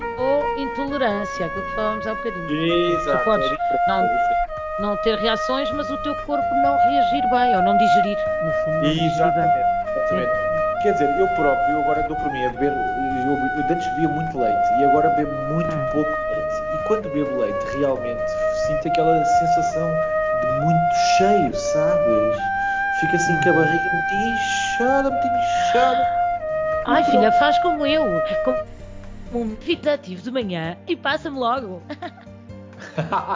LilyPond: \new Staff \with { instrumentName = "flute" } { \time 4/4 \tempo 4 = 67 ais'4 cis''2 dis''4 | f''4 dis''2 f''4 | fis''8 f''8 dis''4 f''4 dis''4 | f''4. fis''16 gis''16 fis''2 |
f''4 dis''2 cis''4 | dis''4 f''4 dis''4 f''4 | d''4 g''2. | f''4. dis''8 f''4 dis''4 | }